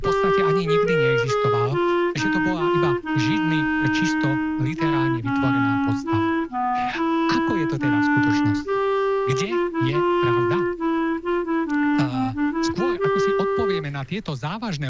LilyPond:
\new Staff \with { instrumentName = "clarinet" } { \time 4/4 \tempo 4 = 139 g'4. gis'8 ais'4 gis'4 | f'4 dis'4 f'4 dis'4~ | dis'2. e'4 | cis'2 e'4 b4 |
e'2 d'2 | g'2 f'8 e'8 f'4~ | f'4 e'4 f'8 e'8 d'4 | c'8 d'8 e'8 f'8 g'2 | }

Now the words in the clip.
podstate ani nikdy neexistoval, že to bola iba Židmi čisto literálne vytvorená podstava. Ako je to teda v skutočnosti? Kde je pravda? Uh, skôr, ako si odpovieme na tieto závažné